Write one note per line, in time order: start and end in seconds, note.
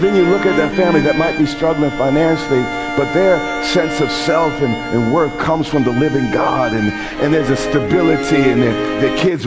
0.00 0.36 A#3
0.00 0.70 D4
0.00 7.14 A#4
0.00 0.72 F5
0.36 0.71 G#3
0.70 1.05 G3
0.70 1.41 D#4
0.70 1.42 G5
1.05 1.41 D#3
1.41 5.71 A#3
1.41 5.69 D4
1.41 5.71 F5
5.70 7.84 D#4
5.70 7.13 D#4
5.70 7.15 G5
7.13 7.84 C4
7.13 9.28 G#4
7.13 7.87 D#5
7.86 8.56 C#4
7.86 8.58 C#4
7.86 8.55 F5
8.55 9.28 C4
8.55 9.28 D#4
8.55 9.26 D#5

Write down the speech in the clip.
then you look at that family that might be struggling financially, but their sense of self and, and worth comes from the living God. And, and there's a stability, and their kids